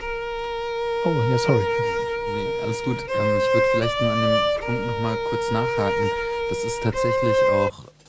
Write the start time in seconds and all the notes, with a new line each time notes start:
0.00 A#4
3.07 C5
3.81 D5
4.60 A#4
6.93 C5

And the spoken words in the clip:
Oh, ja, sorry. Nee, alles gut. Ähm, ich würde vielleicht nur an dem Punkt nochmal kurz nachhaken. Das ist tatsächlich auch